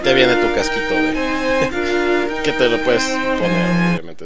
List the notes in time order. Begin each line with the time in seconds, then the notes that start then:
0.00 D4 F4 A#4 F5
0.58 D#4 G5
1.13 C4 C5 G#5
1.70 D4 F4 A#4 F5
2.28 D#4 G5
2.85 C4 C5
3.40 F3 G#5